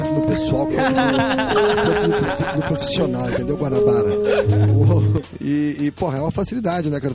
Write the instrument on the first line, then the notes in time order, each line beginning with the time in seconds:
tuba
0.00 D#4
0.74 C4
1.48 G#3
2.25 C#4
2.95 F#3
3.70 G#3
4.44 G#2